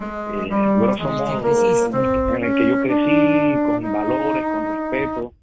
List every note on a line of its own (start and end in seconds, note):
0.00 0.46 G#3
0.50 0.97 G3
0.97 1.42 G#3
1.42 1.89 A#3
1.92 2.39 C4
2.41 2.87 C#4
2.87 3.81 D4
3.81 5.23 D#4